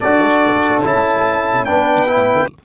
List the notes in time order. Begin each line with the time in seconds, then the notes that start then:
0.00 D4 F#4 A4 D5
0.83 C#4 E4 A5
1.65 B3 D4 B4 G5
2.07 E4